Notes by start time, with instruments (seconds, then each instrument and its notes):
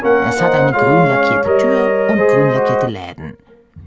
0.00 tuba A#3, trombone C#4, horn A#4, trumpet F#5
0.37 trombone D#4, horn C5
0.72 tuba G#3, trombone F4, horn C#5, trumpet F5
1.08 trombone C#4
1.44 tuba G3, trombone A#4, trumpet D#5
2.15 tuba G#3, trombone G#4, horn C5
2.55 trombone F#4